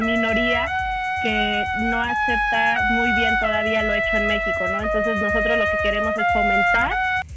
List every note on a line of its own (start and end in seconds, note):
0.00 0.66 E5
0.66 2.04 F#5
2.07 2.75 G#5
2.75 3.44 F#5
3.44 4.82 E5
4.82 6.18 D#5
6.18 6.87 F5
6.89 7.22 F#5